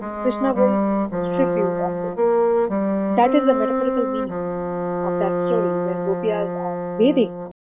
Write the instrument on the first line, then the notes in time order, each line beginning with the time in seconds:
bassoon
0.00 G#3
0.54 G3
1.11 F3
2.15 A#3
2.68 G3
3.20 C4
4.28 F3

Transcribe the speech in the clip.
Krishna will strip you of it. That is the metaphorical meaning of that story where gopiyas are bathing